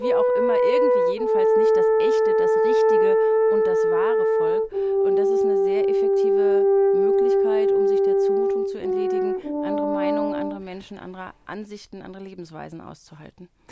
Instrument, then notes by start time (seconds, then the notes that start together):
horn
0.00 B4
1.17 A4
4.72 G4
8.81 F#4
9.43 D4